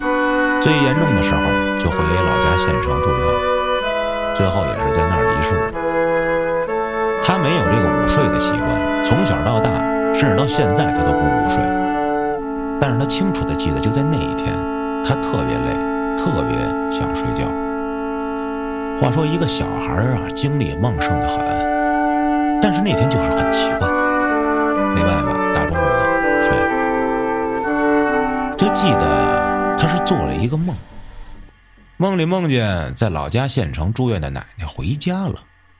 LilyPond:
<<
  \new Staff \with { instrumentName = "flute" } { \time 4/4 \tempo 4 = 63 b'2 cis''4 d''4 | e''4 cis''4 b'4 cis''4 | d''4 e''2 fis''4~ | fis''4 e''2.~ |
e''1~ | e''2 fis''2 | e''4 d''2 c''8 b'8 | a'2 g'2 | }
  \new Staff \with { instrumentName = "oboe" } { \time 4/4 fis'4 b'4 ais'4 b'4~ | b'4 a'4 gis'4 a'4~ | a'4 b'4 a'2~ | a'1~ |
a'1~ | a'1~ | a'8 g'8 fis'4 b'8 a'8 g'4~ | g'4 fis'4 d'2 | }
  \new Staff \with { instrumentName = "clarinet" } { \time 4/4 d'2 fis'2 | e'1 | d'2 cis'4 d'4~ | d'4 cis'2.~ |
cis'1~ | cis'2 d'2 | cis'4 d'2 e'4~ | e'4 d'8 c'8 b2 | }
  \new Staff \with { instrumentName = "bassoon" } { \time 4/4 b4 g4 fis4 b4 | gis4 a4 e4 a8 gis8 | fis4 gis4 a4 d8 e8 | fis8 d8 a2.~ |
a1~ | a2 d'2 | a4 b8 a8 g8 fis8 e8 d8 | c4 d4 g,2 | }
>>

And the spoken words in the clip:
最严重的时候就回老家县城住院了，最后也是在那儿离世的。他没有这个午睡的习惯，从小到大，甚至到现在他都不午睡。但是他清楚的记得，就在那一天，他特别累，特别想睡觉。话说，一个小孩啊，精力旺盛的很，但是那天就是很奇怪，没办法，大中午的睡了。就记得他是做了一个梦，梦里梦见在老家县城住院的奶奶回家了，